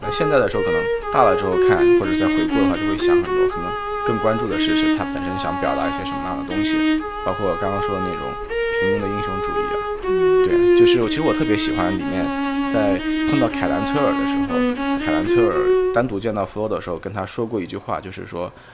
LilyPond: \new Staff \with { instrumentName = "viola" } { \time 4/4 \tempo 4 = 120 gis'4 ais'4 gis'4 fis'8 f'8 | dis'4 cis'8 dis'8 f'8 fis'8 gis'4~ | gis'4 dis'4 cis'2~ | cis'4 dis'4 gis'2~ |
gis'4 ais'4 gis'2 | fis'4 f'4 dis'2 | cis'2 dis'4 cis'4~ | cis'4 b8 cis'8 dis'8 f'8 fis'4 | }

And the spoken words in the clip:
但现在的时候，可能大了之后看，或者再回顾的话，就会想很多，可能更关注的是是它本身想表达一些什么样的东西。包括刚刚说的那种平民的英雄主义啊，嗯，对，就是其实我特别喜欢里面在碰到凯兰崔尔的时候，凯兰崔尔单独见到弗洛的时候跟他说过一句话，就是说，